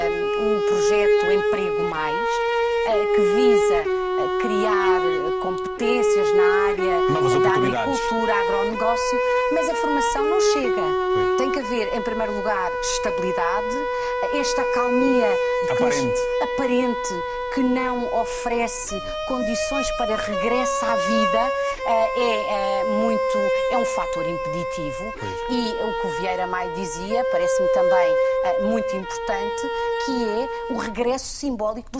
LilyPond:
\new Staff \with { instrumentName = "violin" } { \time 4/4 \tempo 4 = 62 gis'2 ais'4 gis'4 | fis'2 gis'4 fis'4 | ais'4 b'4 ais'8 gis'8 fis'4 | b'1~ |
b'2.~ b'8 dis''8~ | dis''4 cis''4. c''4.~ | c''2 ais'2 | c''2 ais'2 | }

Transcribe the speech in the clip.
um projeto Emprego Mais. Eh, que visa eh, criar competências na área Novas da agricultura, agronegócio, mas a formação não chega. Pois. Tem que haver, em primeiro lugar, estabilidade, esta acalmia aparente. Nos, aparente que não oferece condições para regresso à vida eh, é, é muito é um fator impeditivo pois. e o que o Vieira Maio dizia parece-me também muito importante que é o regresso simbólico do